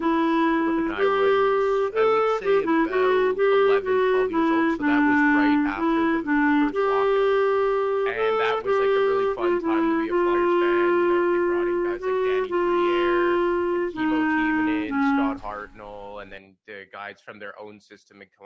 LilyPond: \new Staff \with { instrumentName = "clarinet" } { \time 4/4 \tempo 4 = 125 e'2 g'2 | a'4 g'8 e'8 fis'4 g'4 | fis'4 e'4 d'2 | e'4 d'4 g'2~ |
g'4 a'4 g'4. f'8 | e'4 f'2.~ | f'4 fis'4 f'2~ | f'4 dis'2 cis'4 | }